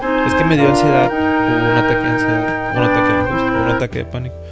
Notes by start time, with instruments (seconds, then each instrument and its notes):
0.00 bassoon C4, clarinet D#4, oboe C5, flute G#5
0.55 bassoon D4, clarinet F4, oboe A#4, flute F5
1.09 bassoon D#4, clarinet D#4, flute G5
1.65 bassoon D#3
2.19 bassoon D#4
2.73 bassoon B3, clarinet D4, oboe D5
3.24 bassoon C4, clarinet E4, oboe C5
3.52 oboe A#4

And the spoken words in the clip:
es que me dio ansiedad o un ataque de ansiedad o un ataque de angustia o un ataque de pánico.